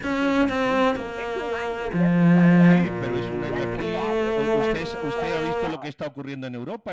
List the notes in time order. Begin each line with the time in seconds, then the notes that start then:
0.03 C#4
0.48 C4
0.95 A#3
1.93 F3
2.83 A#2
3.81 A3
4.77 A#3